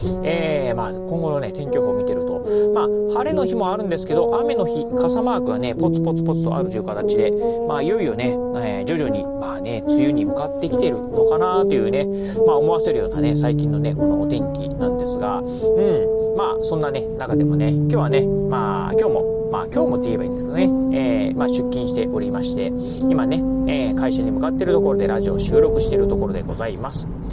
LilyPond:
\new Staff \with { instrumentName = "tuba" } { \time 4/4 \tempo 4 = 73 fis2 b4 gis4 | fis4 ais4 b4 e4 | fis8 gis8 ais4 b4 cis'4 | d'8 cis'8 b8 a8 g4 a4 |
d4 d'8 cis'8 b4 a4~ | a4 d4 g4 a4 | b4 c'4 b2 | c'2 g4 a8 g8 | }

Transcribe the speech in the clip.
えー、まあ今後のね、天気予報を見てると、まあ晴れの日もあるんですけど、雨の日、傘マークがね、ポツポツポツとあるという形で、まあいよいよね、えー、徐々に、まあね、梅雨に向かってきてるのかなというね、まあ思わせるようなね、最近のね、このお天気なんですが、うん、まあそんなね、中でもね、今日はね、まあ今日もまあ今日もって言えばいいんですけどね、えー、まあ出勤しておりまして、今ね、えー、会社に向かってるところでラジオ収録してるところでございます。